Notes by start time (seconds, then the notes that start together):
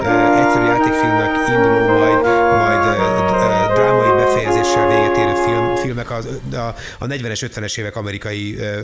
0.00 D4 F4 A#4 F5
0.74 D#4 G5
1.49 A#3 C#4
1.85 D#4 C5
2.21 F4 C#5 F5
2.62 G#3
2.96 F#3 A#4 D#5
3.32 C5
3.51 A#4
3.66 G#3 C5
3.72 G#4
4.02 F#4
4.39 C#3 F4 G#4 C#5